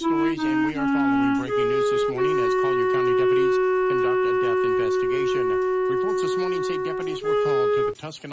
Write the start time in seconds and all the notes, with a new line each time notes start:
0.00 E4
0.34 D#4
0.72 C#4
1.45 G#4
2.14 F#4
7.21 G#4